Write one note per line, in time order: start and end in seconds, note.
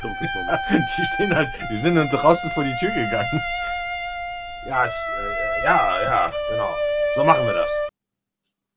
0.00 1.58 G5
1.59 4.73 F5
4.73 6.31 E5
6.31 7.89 D5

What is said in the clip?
dumpfes Moment? Die stehen halt, die sind dann draußen vor die Tür gegangen. Ja, es, äh, ja, ja, genau. So machen wir das.